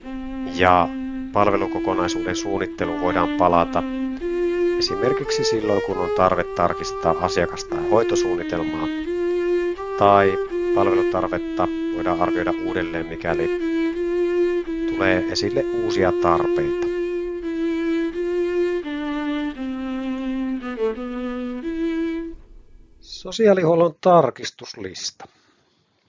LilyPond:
\new Staff \with { instrumentName = "viola" } { \time 4/4 \tempo 4 = 86 c'2 e'2 | d'4 c'4 f'4 g'8 a'8 | ais'8 gis'8 g'2 f'4 | dis'4 f'4 g'4 f'4 |
e'2. f'8 e'8 | f'4 e'4 f'2~ | f'4 e'4 f'4 d'4 | c'4. b16 a16 b4 e'4 | }